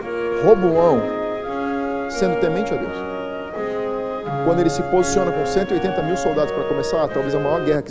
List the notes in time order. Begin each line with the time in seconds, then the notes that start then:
0.00 A#3 F4 A#4 C#5
0.70 C4 D#4 G#4 D#5
1.42 C#4 F5
2.11 A#3 A#4
2.82 F#3 D#5
3.54 G#3 C4 G#4
4.24 C#3 C#4 F5
4.97 C#4 G#4 C#5
5.31 C4
5.65 A#3 C#4 F#5
6.01 G#3 F5
6.34 F#3 A#4 D#5
7.07 G#3 G#4 C5
7.43 F#4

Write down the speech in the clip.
Roboão sendo temente a Deus. Quando ele se posiciona com 180 mil soldados para começar, talvez a maior guerra que